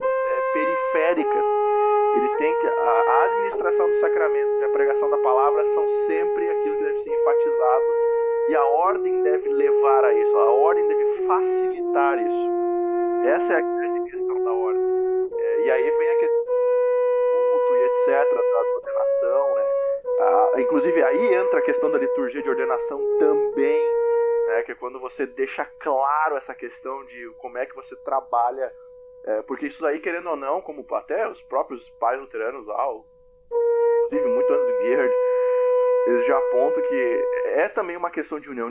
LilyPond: \new Staff \with { instrumentName = "horn" } { \time 4/4 \tempo 4 = 51 c''4 gis'4 ais'4 gis'4~ | gis'2 ais'4. fis'8 | gis'4. fis'8 f'2 | fis'4 ais'4 b'2 |
cis''4 b'2 ais'8 gis'8 | ais'4 b'2.~ | b'1~ | b'8 ais'8 b'2. | }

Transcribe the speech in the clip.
é, periféricas. Ele tem que a administração dos sacramentos e a pregação da palavra são sempre aquilo que deve ser enfatizado e a ordem deve levar a isso. A ordem deve facilitar isso. Essa é a grande questão da ordem. É, e aí vem a questão do culto e etc, da, ordenação, né? Ah, inclusive aí entra a questão da liturgia de ordenação também, né? Que é quando você deixa claro essa questão de como é que você trabalha é, porque isso aí, querendo ou não, como até os próprios pais luteranos lá, inclusive muito antes do Gerhard, eles já apontam que é também uma questão de união